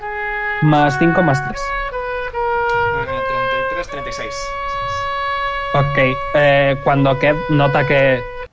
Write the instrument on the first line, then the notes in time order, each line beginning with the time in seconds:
oboe
0.00 G#4
0.76 F#4
1.53 C#5
1.91 B4
2.33 A#4
3.06 C5
3.87 C#5
6.94 B4